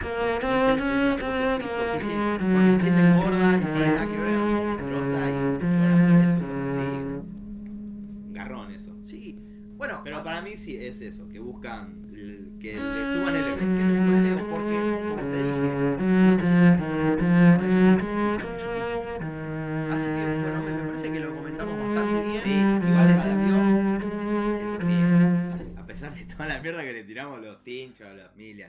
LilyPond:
\new Staff \with { instrumentName = "cello" } { \time 4/4 \tempo 4 = 75 ais8 c'8 cis'8 c'8 ais8 gis8 fis8 f8 | fis8 dis8 gis4 cis4 f4 | cis4 gis2.~ | gis1 |
cis'4 fis4 gis4 cis4 | fis8 f8 dis8 f8 fis8 gis8 ais4 | dis2. gis4 | g8 f8 g4 gis4 f4 | }